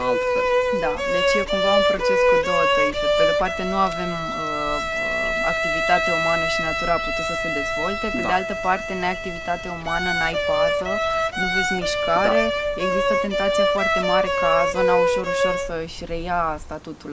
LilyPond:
\new Staff \with { instrumentName = "violin" } { \time 4/4 \tempo 4 = 122 b'2 cis''4 d''4 | b'4 cis''4 d''4 e''4~ | e''1~ | e''1~ |
e''1 | fis''4 d''4 e''4 fis''4 | d''2 cis''4 d''4 | e''8 d''8 cis''4 b'4 cis''4 | }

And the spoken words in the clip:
altfel. Da, deci e cumva un proces cu două tăișuri. Pe de parte nu avem uh, uh, activitate umană și natura a putut să se dezvolte, pe da. de altă parte neactivitate umană, n-ai pază, nu vezi mișcare, da. există tentația foarte mare ca zona ușor, ușor să își reia statutul